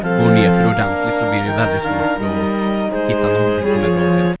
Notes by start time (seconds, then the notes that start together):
0.00 F3 C4 A4 F5
0.73 A#3 D4 A#4
1.44 D#3 D#4 G5
1.83 D4 F5
2.16 G3 D#4 D#5
2.89 G#3 G#4 C5
3.62 G3 F4 C#5
3.82 F3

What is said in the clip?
går ner för ordentligt så blir det ju väldigt svårt att Hitta någonting som är bra sen